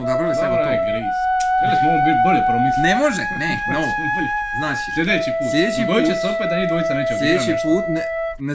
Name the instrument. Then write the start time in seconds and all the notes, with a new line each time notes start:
flute
0.00 E5
0.99 F#5
3.00 G#5
5.06 E5